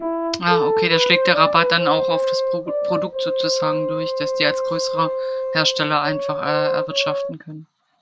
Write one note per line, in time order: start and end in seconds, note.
0.00 0.44 E4
0.47 0.88 A4
0.88 1.09 B4
1.09 1.32 C5
1.32 1.54 D5
1.54 1.76 B4
1.76 2.64 C5
2.65 3.10 D5
3.13 6.01 C5
6.01 6.44 C#5
6.44 6.87 C5
6.87 7.32 C#5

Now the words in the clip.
Ah, okay, da schlägt der Rabatt dann auch auf das Pro Produkt sozusagen durch, dass die als größerer Hersteller einfach äh, erwirtschaften können.